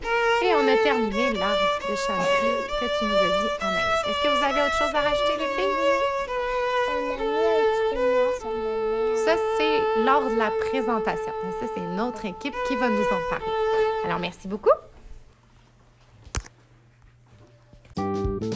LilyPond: \new Staff \with { instrumentName = "violin" } { \time 4/4 \tempo 4 = 134 ais'4 a'4. cis''8 d''4 | cis''2 d''2 | e''4 d''4 e''4 d''4 | cis''2 b'2 |
a'4.~ a'16 b'4 a'4~ a'16~ | a'1~ | a'1 | b'2 a'2 | }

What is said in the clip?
Et on a terminé l'arbre de Chantilly que tu nous as dit, Anaïs. Est-ce que vous avez autre chose à rajouter, les filles? Oui, on a mis un petit peu de noir sur notre nez. Ça, c'est lors de la présentation. Et ça, c'est une autre équipe qui va nous en parler. Alors, merci beaucoup.